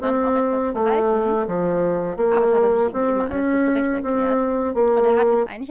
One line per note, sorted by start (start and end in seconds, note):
0.00 0.73 C4
0.73 1.46 A3
1.47 2.16 F3
2.16 2.89 A#3
2.93 3.28 C4
3.28 4.01 C#4
4.02 4.74 C4
4.74 5.46 A#3